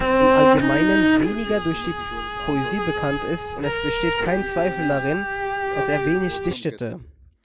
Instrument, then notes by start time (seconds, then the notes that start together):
cello
0.00 C4
0.60 D#4
1.22 G#4
3.64 A#4
4.26 G4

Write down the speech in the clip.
im Allgemeinen weniger durch die Poesie bekannt ist und es besteht kein Zweifel darin, dass er wenig dichtete.